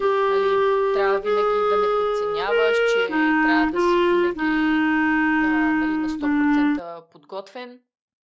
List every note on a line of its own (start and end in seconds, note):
0.00 1.22 G4
1.22 2.46 G#4
2.47 3.09 A#4
3.09 3.71 D#4
3.72 4.34 F4
4.35 6.18 D#4
6.18 6.79 D4